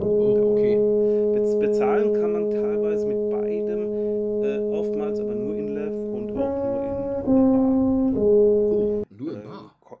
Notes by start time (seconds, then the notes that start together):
0.00 G#3
6.35 C#4
7.26 C4
8.15 G#3